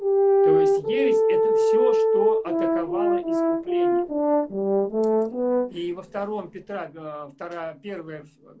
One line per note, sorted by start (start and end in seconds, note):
0.00 0.81 G4
0.83 2.45 A4
2.45 2.86 E4
2.87 3.22 F4
3.22 3.62 E4
3.67 4.07 F4
4.09 4.49 D4
4.50 4.89 G3
4.89 5.30 A3
5.31 5.71 B3